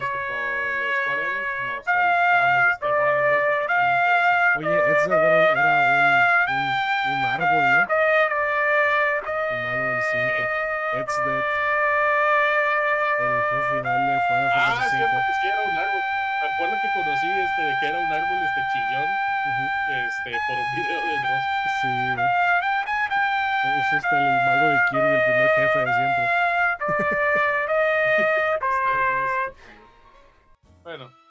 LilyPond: \new Staff \with { instrumentName = "trumpet" } { \time 4/4 \tempo 4 = 65 cis''2 f''4 d''4 | f''4 d''8 dis''8 f''4 g''4 | f''8 dis''8 d''4 dis''2 | d''2. f''4 |
g''1~ | g''2 gis''4 g''4 | f''8 g''16 gis''16 g''4 f''4 dis''4 | f''4 d''4 dis''4 c''4 | }